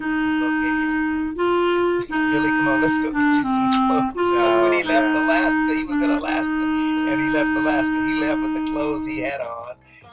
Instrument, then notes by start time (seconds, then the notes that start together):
clarinet
0.00 D#4
1.35 F4
2.09 D#4
3.12 D4
3.42 C4
4.14 F4
4.82 D#4
5.86 D4
6.22 D#4